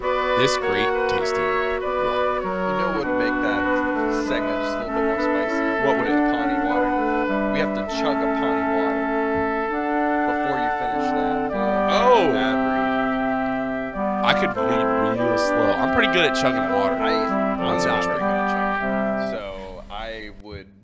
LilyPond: <<
  \new Staff \with { instrumentName = "flute" } { \time 4/4 \tempo 4 = 99 d''4 fis''4 e''4 d''4 | cis''4 b'2 e''4~ | e''2 fis''2 | e''1 |
fis''2. d''4 | e''2. d''4 | c''4 d''4 e''2~ | e''4 d''2 e''4 | }
  \new Staff \with { instrumentName = "oboe" } { \time 4/4 b'4 cis''8 b'8 cis''4 b'4 | ais'4 fis'2 b'4 | a'2. b'4~ | b'4 a'2.~ |
a'2. g'4~ | g'2.~ g'8 f'8 | e'4 g'2. | e'4 a'4 g'2 | }
  \new Staff \with { instrumentName = "clarinet" } { \time 4/4 fis'1~ | fis'8. e'16 d'2. | cis'8 d'8 e'8 cis'8 d'2~ | d'4 cis'2. |
d'2 c'4 b4 | c'2. b4 | c'4 e'8 d'8 c'2~ | c'2 b4 g4 | }
  \new Staff \with { instrumentName = "bassoon" } { \time 4/4 b4 ais2 b4 | fis4 b,4 b8 a8 gis4 | a8 b8 cis'8 a8 d'8 cis'8 b8 a8 | g4 a2. |
d'2 d4 g4 | c2. g4 | a4 b4 c'4. b8 | a8 g8 f4 g4 c4 | }
>>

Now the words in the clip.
this great tasting water. You know what would make that segment just a little bit more spicy? What would Putting it? a Pahhni water. We have to chug a Pahhni water before you finish that whole entire Oh. ad read. I could read real slow. I'm pretty good at chugging water. I I'm Not so not much very beer. good at chugging, so I would